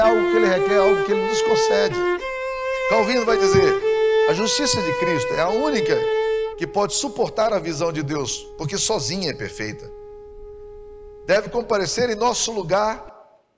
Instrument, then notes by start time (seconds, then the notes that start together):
violin
0.03 F4
0.55 G4
1.09 A4
1.90 F4
2.20 C5
3.27 G4
3.81 A4
4.36 B4
5.46 A4
6.53 G#4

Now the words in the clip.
algo que ele requer, é algo que ele nos concede. Calvino vai dizer: a justiça de Cristo é a única que pode suportar a visão de Deus, porque sozinha é perfeita deve comparecer em nosso lugar